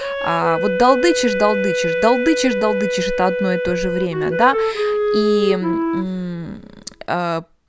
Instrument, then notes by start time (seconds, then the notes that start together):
clarinet
0.00 C#5
0.41 B4
4.10 F#4
4.30 B4
4.52 A4
4.74 G#4
5.60 E4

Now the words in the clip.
а, вот долдычишь, долдычишь, долдычишь, долдычишь, это одно и то же время, да, и а,